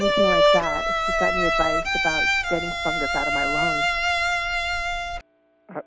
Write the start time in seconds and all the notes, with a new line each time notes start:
0.00 D5
0.62 E5
1.84 G5
2.43 F5